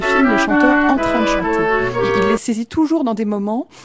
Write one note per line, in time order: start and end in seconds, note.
0.00 0.47 C#4
0.00 0.24 F#4
0.00 0.23 A4
0.00 0.47 E5
0.23 0.48 E4
0.23 0.47 G4
0.47 0.94 D4
0.47 0.95 D4
0.47 0.96 F#4
0.47 0.95 F#5
0.94 1.41 G#3
0.94 1.67 E4
0.94 1.42 B4
0.94 1.18 E5
1.18 1.42 D5
1.41 1.89 A3
1.41 1.90 A4
1.41 2.37 C#5
1.67 1.91 F#4
1.93 2.37 A#3
1.93 2.37 G4
1.93 2.37 C#5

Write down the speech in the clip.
filme les chanteurs en train de chanter. Hmm. Il, les saisit toujours dans des moments